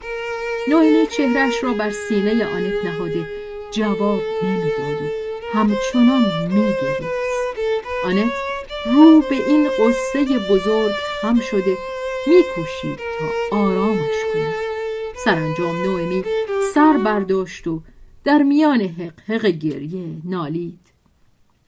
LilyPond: \new Staff \with { instrumentName = "violin" } { \time 4/4 \tempo 4 = 111 ais'4. a'8 ais'4 gis'4~ | gis'2. a'4~ | a'2 ais'8 c''8 d''4 | c''4 b'4 a'8 b'8 cis''4 |
d''4 c''2 d''4~ | d''4 c''2. | ais'4 a'2. | b'2 a'8 g'8 fis'4 | }